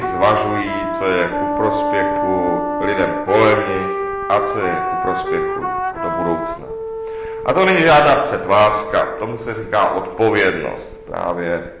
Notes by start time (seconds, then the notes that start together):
0.00 F#4
0.65 E4
1.29 D4
3.27 G4
4.60 F#4
5.25 G4
5.61 F#4
5.94 E4
6.59 A4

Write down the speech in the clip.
zvažují, co je ku prospěchu lidem kolem nich a co je ku prospěchu do budoucna. A to není žádná přetvářka, tomu se říká odpovědnost. Právě